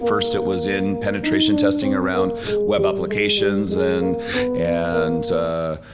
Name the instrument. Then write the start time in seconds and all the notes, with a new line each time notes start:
tuba
0.00 A#3
1.23 D#4
1.51 D4
1.81 C4
2.13 A#3
2.45 G#3
2.77 G3
3.08 G#3
3.36 G3
3.70 G#3
4.01 A#3
4.32 B3
4.91 A#3